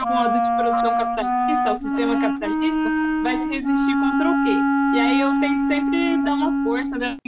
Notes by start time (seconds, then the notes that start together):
0.00 A#3
1.18 B3
1.78 C#4
2.39 D#4
3.59 C#4